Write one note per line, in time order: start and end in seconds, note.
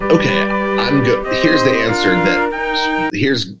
0.00 1.23 G3
0.00 1.86 G4
0.00 1.25 B4
0.00 1.23 D5
1.23 1.87 C4
1.23 1.89 C5
1.23 1.86 D#5
1.86 2.51 D4
1.86 2.49 F4
1.86 3.10 A#4
1.86 2.50 F5
2.51 3.10 D#4
2.51 3.10 G5